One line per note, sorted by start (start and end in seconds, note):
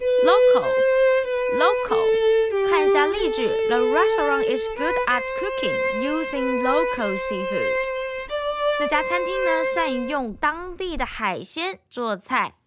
0.00 0.62 B4
0.62 1.24 C5
1.24 1.88 B4
1.88 2.50 A4
2.50 3.14 G4
3.17 4.75 A4
4.75 5.07 B4
5.08 6.34 C5
6.34 6.98 B4
7.00 8.27 C5
8.29 8.92 D5
8.92 10.20 C5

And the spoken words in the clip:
local local。看一下例句：The restaurant is good at cooking using local seafood。那家餐厅呢，善于用当地的海鲜做菜。